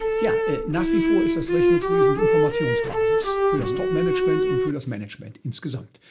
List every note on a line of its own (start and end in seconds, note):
0.00 0.71 A4
0.75 1.47 E4
1.47 1.81 F4
1.81 2.17 G4
2.17 2.51 A4
2.51 2.87 A#4
2.93 3.24 A4
3.24 3.60 G4
3.62 4.70 F#4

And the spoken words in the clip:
Ja, äh, nach wie vor ist das Rechnungswesen die Informationsbasis für das mhm. Top-Management und für das Management insgesamt.